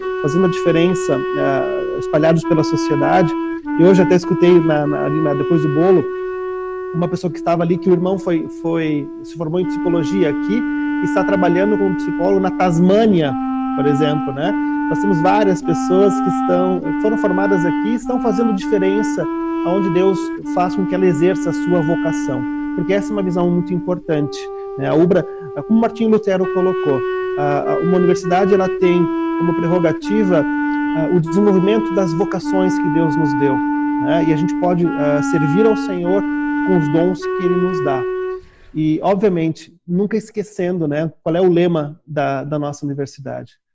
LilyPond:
\new Staff \with { instrumentName = "clarinet" } { \time 4/4 \tempo 4 = 50 fis'2 e'4 d'8 e'8 | fis'2 e'2 | d'2. c'4 | d'4 c'4 d'4 c'8 d'8 |
e'4 d'2. | g'2 fis'4 g'8 fis'8 | e'4 d'4 e'4 d'4~ | d'4 cis'4 d'4 fis'4 | }